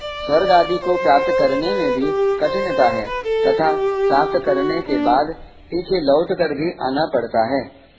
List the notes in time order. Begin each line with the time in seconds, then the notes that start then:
0.00 D5
0.81 C5
1.62 B4
2.00 G4
2.43 C5
3.05 B4
3.23 A4
3.63 G4
4.44 F#4
4.86 D4